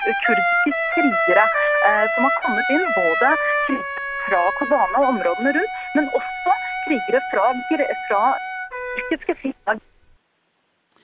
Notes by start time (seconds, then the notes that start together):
0.00 G5
0.23 F5
0.70 E5
0.91 F5
1.11 E5
1.54 D5
1.96 E5
2.41 F#5
2.85 E5
3.29 D5
3.69 C#5
5.01 F#5
8.70 B4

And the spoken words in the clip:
kurdiske krigere som har kommet inn. Både krigere fra Kobane og områdene rundt, men også krigere fra, fra tyrkiske sider.